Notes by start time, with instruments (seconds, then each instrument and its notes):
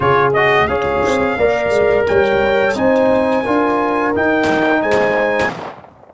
0.00 tuba C#3, trombone F4, horn G#4, trumpet C#5
0.33 trombone F#4, trumpet D#5
0.67 tuba C#4, trombone G#4, horn C#5, trumpet F5
1.06 tuba C4
1.36 tuba A#3, trombone A#4, horn D5
1.69 tuba G#3
2.06 tuba G3, horn C#5, trumpet G5
2.74 tuba C4, trombone D#4, horn C5, trumpet G#5
3.43 tuba D4, trombone F4, horn A#4
4.15 trombone D#4, tuba D#4, trumpet G5
4.82 tuba G#3, horn C5, trumpet G#5